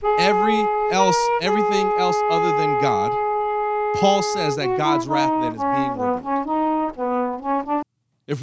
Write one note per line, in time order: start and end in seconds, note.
0.01 0.95 G#4
0.95 1.42 A#4
1.42 4.57 G#4
4.57 4.80 F#4
4.80 5.04 E4
5.05 5.52 D#4
5.54 5.96 C#4
5.96 6.20 B3
6.21 6.44 C#4
6.44 6.91 D#4
6.95 7.39 B3
7.39 7.63 C#4
7.63 7.83 D4